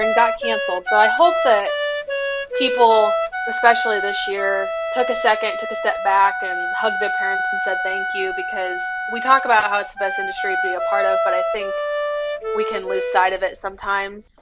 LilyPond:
\new Staff \with { instrumentName = "clarinet" } { \time 4/4 \tempo 4 = 145 e''4 cis''4 fis''4 e''4 | d''4 cis''4 b'4 e''4 | fis''2~ fis''8 e''4.~ | e''2. fis''4~ |
fis''1~ | fis''1 | g''4 fis''4 e''2 | d''2 a'4 b'4 | }